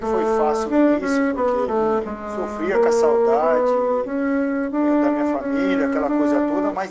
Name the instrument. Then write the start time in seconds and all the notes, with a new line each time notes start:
bassoon
0.01 A3
0.69 D4
1.00 C#4
1.35 B3
1.67 A3
2.05 G#3
2.72 A#3
3.39 B3
4.04 C#4
4.71 D4
5.38 C#4
6.06 D4